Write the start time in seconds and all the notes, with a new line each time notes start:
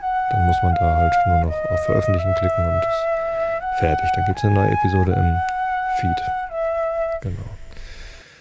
0.00 F#5
0.72 F5
1.46 D#5
2.17 E5
3.59 F#5
4.34 G#5
5.09 F#5
6.49 E5